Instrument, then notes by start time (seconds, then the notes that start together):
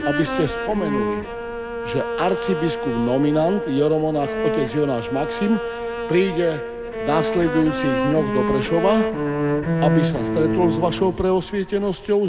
cello
0.00 D4
0.25 C4
0.45 A#3
0.73 G#3
1.23 A#3
4.20 A3
4.69 A#3
6.92 A3
7.43 B3
7.66 C4
8.15 G#3
8.67 A3
9.13 D3
9.65 E3
10.15 A2